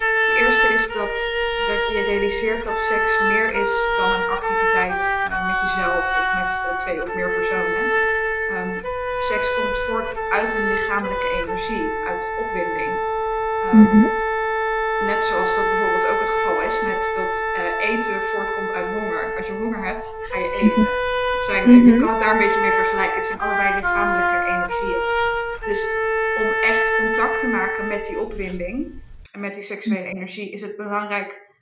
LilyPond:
\new Staff \with { instrumentName = "oboe" } { \time 4/4 \tempo 4 = 68 a'4 ais'2 a'4 | ais'4 a'8 g'8 fis'2 | a'2 b'4. a'8~ | a'8 b'8 a'2.~ |
a'1~ | a'2. b'4~ | b'4 a'4. g'8 f'4 | ais'4 a'2. | }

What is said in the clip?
de eerste is dat, dat je realiseert dat seks meer is dan een activiteit uh, met jezelf of met uh, twee of meer personen. Um, seks komt voort uit een lichamelijke energie, uit opwinding. Um, Net zoals dat bijvoorbeeld ook het geval is met dat uh, eten voortkomt uit honger. Als je honger hebt, ga je eten. Mhm. Het zijn, Je mhm. kan het daar een beetje mee vergelijken. Het zijn allebei lichamelijke energieën. Dus om echt contact te maken met die opwinding en met die seksuele energie, is het belangrijk